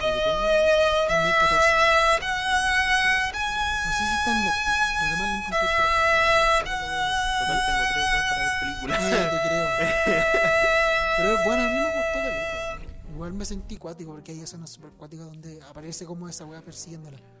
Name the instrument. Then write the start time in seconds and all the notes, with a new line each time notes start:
violin
0.00 D#5
1.09 E5
2.21 F#5
3.33 G#5
5.51 E5
6.65 F#5
8.88 E5